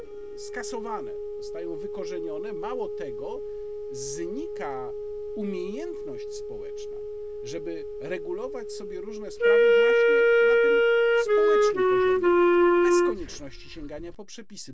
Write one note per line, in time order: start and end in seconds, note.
0.00 9.37 G#4
9.39 11.25 A#4
11.25 11.72 G#4
11.73 12.20 F#4
12.20 13.14 F4